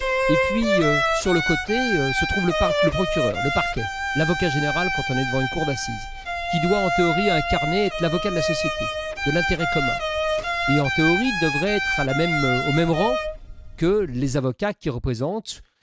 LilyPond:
\new Staff \with { instrumentName = "violin" } { \time 4/4 \tempo 4 = 144 c''4. d''8 e''4 fis''4 | g''2 dis''8 d''8 dis''4 | f''4 g''2.~ | g''2. f''4~ |
f''2. dis''4~ | dis''2 g''4 f''4 | dis''4 f''4 g''4 gis''4 | g''4 f''2 dis''4 | }